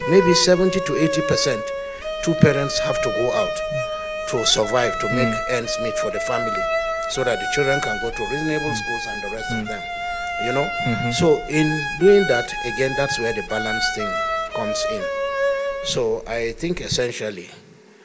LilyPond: \new Staff \with { instrumentName = "violin" } { \time 4/4 \tempo 4 = 120 b'4 cis''2. | dis''1~ | dis''8. e''16 fis''16 e''2 dis''8.~ | dis''16 e''2 fis''4.~ fis''16~ |
fis''16 gis''2~ gis''8 fis''8 f''8.~ | f''2. gis''4 | fis''4 gis''2 fis''4 | e''4 dis''4 cis''2 | }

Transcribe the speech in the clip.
Maybe 70 to 80 percent, two parents have to go out to survive, to make mm. ends meet for the family, so that the children can go to reasonable mm. schools and the rest of mm. them. You know? Mm-hmm. So, in doing that, again, that's where the balance thing comes in. So, I think essentially,